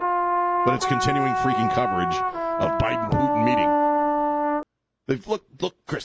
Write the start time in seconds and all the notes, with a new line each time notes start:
0.00 F4
0.81 F#4
2.33 E4
3.11 D4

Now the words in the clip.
but it's continuing freaking coverage of Biden Putin meeting. They've look look, Chris.